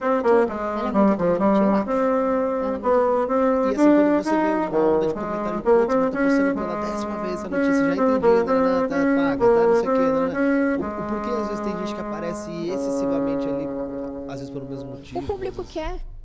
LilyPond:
\new Staff \with { instrumentName = "bassoon" } { \time 4/4 \tempo 4 = 128 c'8 ais8 gis4 g8 f8 g4 | c'2 b4 c'4 | d'4 dis'4 dis4 gis4 | ais8 c'8 cis'4 gis2 |
cis'4 c'8 ais8 c'4 cis'4 | ais4 c'4 cis'4 gis4~ | gis2. cis4~ | cis1 | }